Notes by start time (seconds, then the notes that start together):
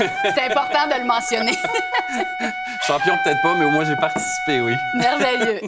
0.00 F#5
0.16 G5
0.39 F#5
2.98 G5
3.80 F#5